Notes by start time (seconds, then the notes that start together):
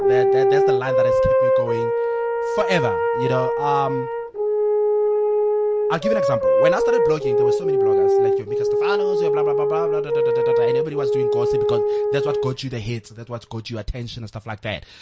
0.00 G4
0.84 C5
1.66 A#4
4.34 G#4
6.00 C#5
6.40 C5
6.76 A#4
7.20 G#4
7.61 G4
8.46 G#4
10.07 A#4
10.91 G#4